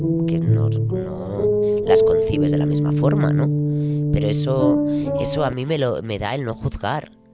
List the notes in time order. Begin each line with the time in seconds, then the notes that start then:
0.00 E3
0.45 A2
0.90 F#3
1.37 G#3
1.85 A3
2.30 D3
4.58 D4
5.04 C#4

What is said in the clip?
que no, no las concibes de la misma forma, ¿no? Pero eso, eso a mí me, lo, me da el no juzgar.